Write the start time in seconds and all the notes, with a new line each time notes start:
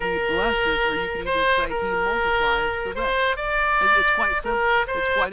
0.00 A#4
1.25 C5
1.69 A#4
2.95 C5
3.36 D5
4.44 A#4
4.87 C5